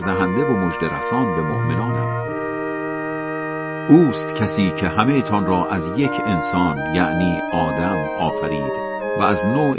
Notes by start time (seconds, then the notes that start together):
0.00 A#3 F4 A#4 D5
1.50 A#2
1.87 D#5
2.25 D#3 G4
5.24 D#4
5.99 D4 F4 F5
6.75 D#4 G5
7.14 D4
7.48 C4 C5 G#5
7.89 A#3
8.04 G5
8.25 G#3 C#5 A#5
8.63 G3
8.99 G#3 C5 G#5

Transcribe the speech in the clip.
دهنده و مجدرسان به مؤمنانم. اوست کسی که همه تان را از یک انسان یعنی آدم آفرید و از نوع